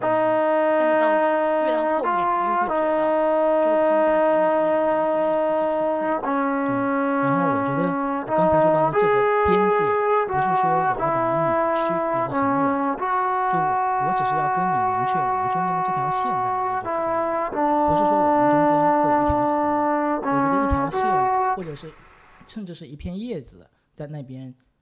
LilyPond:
\new Staff \with { instrumentName = "trombone" } { \time 4/4 \tempo 4 = 89 dis'2. f'4 | dis'1~ | dis'4~ dis'16 cis'2~ cis'8.~ | cis'16 dis'4 gis'2 fis'8.~ |
fis'16 e'2 cis'4 fis'8.~ | fis'1~ | fis'4 e'4 d'2~ | d'2 cis'4 fis'4 | }